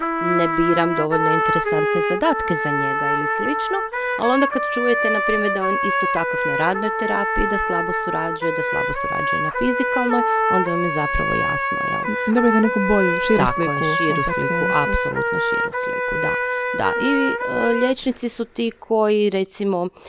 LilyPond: \new Staff \with { instrumentName = "trumpet" } { \time 4/4 \tempo 4 = 107 e'2 a'4 gis'4 | a'2. b'8 cis''8 | d''2 cis''4 b'4 | a'2. b'4 |
cis''4 b'4 a'4 cis''4~ | cis''4. b'8 a'8 b'4. | cis''4. b'4. ais'4 | b'2 ais'4 b'4 | }